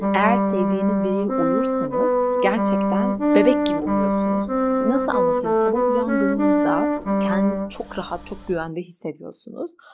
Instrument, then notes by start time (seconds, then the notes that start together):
bassoon
0.00 G3
1.27 C4
1.89 B3
2.55 G3
3.18 D4
3.85 G3
4.47 C4
5.09 B3
5.43 A3
5.72 B3
6.06 C#4
6.37 D4
7.04 G3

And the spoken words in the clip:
Eğer sevdiğiniz biriyle uyursanız gerçekten bebek gibi uyuyorsunuz. Nasıl anlatayım? Sabah uyandığınızda kendinizi çok rahat, çok güvende hissediyorsunuz.